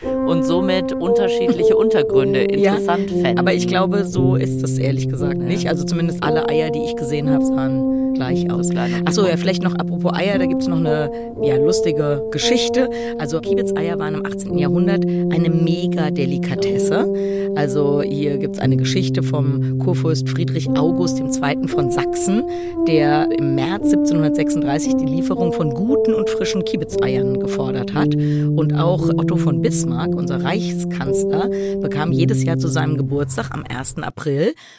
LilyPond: \new Staff \with { instrumentName = "tuba" } { \time 4/4 \tempo 4 = 58 c'4 ais8 a8 g4 f4 | c4 f4 ais4 c'4 | f2 c'8 ais8 a4 | ais4 g4 f2 |
g2 c2 | c'4 f'4 e'4 d'4 | c'8 ais8 a4 g4 d4 | e4 f4 g4 c4 | }